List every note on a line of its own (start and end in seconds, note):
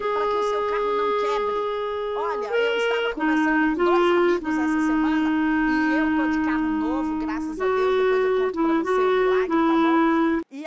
0.00 2.49 G#4
2.49 3.13 A#4
3.17 3.76 D#4
3.76 4.39 F4
4.41 7.57 D#4
7.57 8.51 F#4
8.53 8.83 E4
8.83 9.46 F#4
9.47 10.41 E4